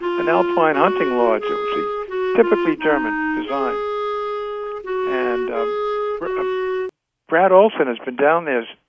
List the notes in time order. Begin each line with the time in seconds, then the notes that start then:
0.01 F4
0.70 F#4
1.38 G#4
2.07 F#4
2.39 F4
2.77 D#4
3.44 G#4
4.83 F#4
5.50 G#4
6.22 F#4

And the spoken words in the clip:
an alpine hunting lodge. It was a typically German design. And uh, uh, Brad Olsen has been down there